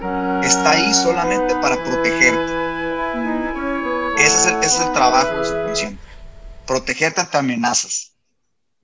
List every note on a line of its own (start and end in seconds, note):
0.00 1.18 F#3
0.00 1.17 C#4
0.00 1.18 A#4
0.00 1.75 F#5
1.17 1.77 B3
1.17 1.76 D#4
1.17 3.54 B4
1.75 2.95 E3
1.75 4.72 E4
1.75 4.10 G#5
2.95 3.24 E4
3.24 3.53 D#4
3.54 3.82 C#4
3.54 4.71 C#5
3.82 4.11 B3
4.12 4.68 A3
4.12 5.01 F#5
4.68 5.27 B3
4.68 5.27 D#4
4.68 5.91 B4
5.01 5.90 E5
5.27 5.87 E3
5.27 5.86 G#4